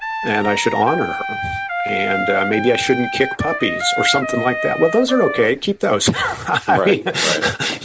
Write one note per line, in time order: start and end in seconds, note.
0.00 0.41 A5
0.41 0.84 A#5
0.86 1.69 G5
1.69 2.51 F5
2.51 3.36 G5
3.39 3.60 D5
3.60 3.80 D#5
3.80 4.21 F5
4.21 5.06 D#5
5.08 5.50 D5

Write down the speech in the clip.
and I should honor her. And uh, maybe I shouldn't kick puppies or something like that. Well, those are okay. Keep those. right, mean, right.